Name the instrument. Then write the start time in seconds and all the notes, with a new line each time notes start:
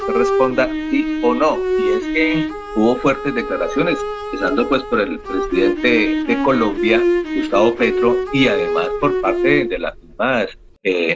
viola
0.00 G4
0.50 D#4
1.52 F#4
2.01 D#4
2.49 G#4
5.25 G4
5.51 F4
5.76 D#4
6.25 C#4
6.48 D#4
6.76 F4
7.24 D#4
7.50 F4
7.77 F#4
8.26 G#4
9.01 F#4
9.23 F4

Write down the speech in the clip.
responda sí o no. Y es que hubo fuertes declaraciones, empezando pues por el presidente de Colombia, Gustavo Petro, y además por parte de las mismas eh,